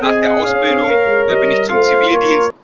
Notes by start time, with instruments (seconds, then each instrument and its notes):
0.00 tuba C4, trombone G#4, horn D#5, trumpet G#5
0.25 trumpet F#5
0.43 tuba C#4, horn C#5, trumpet F5
0.67 tuba C4
0.87 tuba A#3, trombone A#4
1.05 tuba G#3
1.28 tuba G3, trumpet D#5
1.68 tuba A3, trombone F4, horn C5, trumpet F5
2.10 tuba A#3, horn A#4, trumpet C#5